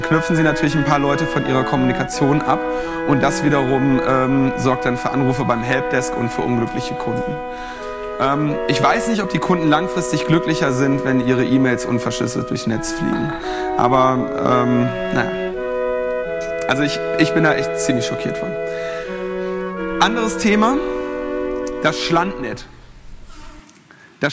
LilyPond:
<<
  \new Staff \with { instrumentName = "flute" } { \time 4/4 \tempo 4 = 85 gis''2 fis''2 | gis''2 fis''2~ | fis''2. dis''4 | e''4 dis''2.~ |
dis''2 gis''4 fis''4 | e''2 dis''4 e''4~ | e''2. cis''4~ | cis''8 b'2.~ b'8 | }
  \new Staff \with { instrumentName = "clarinet" } { \time 4/4 b'4 cis''2 b'4~ | b'1~ | b'1 | cis''4 b'2.~ |
b'1~ | b'8 cis''4. b'2~ | b'1 | ais'4 fis'2. | }
  \new Staff \with { instrumentName = "viola" } { \time 4/4 e'2. dis'4 | e'2 dis'2~ | dis'2. gis'4 | fis'1~ |
fis'2 e'4 fis'4 | gis'4 fis'2 gis'4~ | gis'2. fis'4 | e'4 d'2. | }
  \new Staff \with { instrumentName = "bassoon" } { \time 4/4 e'8 dis'8 cis'8 b8 a8 fis8 b4 | e8 fis8 gis8 e8 b2~ | b1 | ais4 b2.~ |
b2 e'4 dis'4 | cis'4 fis4 b4 e4~ | e2. fis4~ | fis4 b,2. | }
>>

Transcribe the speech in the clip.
knüpfen Sie natürlich ein paar Leute von ihrer Kommunikation ab und das wiederum ähm, sorgt dann für Anrufe beim Helpdesk und für unglückliche Kunden. Ähm, ich weiß nicht, ob die Kunden langfristig glücklicher sind, wenn ihre E-Mails unverschlüsselt durchs Netz fliegen. Aber ähm, naja, also ich, ich bin da echt ziemlich schockiert von. Anderes Thema, das Schlandnet. Das